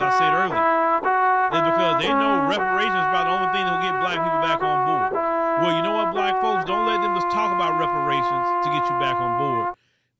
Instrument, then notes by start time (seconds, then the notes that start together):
trombone
0.00 F#4
0.51 E4
1.04 F#4
1.52 E4
2.05 C#4
2.58 F#4
4.12 E4
4.60 F#4
5.14 E4
6.15 F#4
6.66 F4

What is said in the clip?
I said earlier, is because they know reparations is about the only thing that will get black people back on board. Well, you know what, black folks? Don't let them just talk about reparations to get you back on board.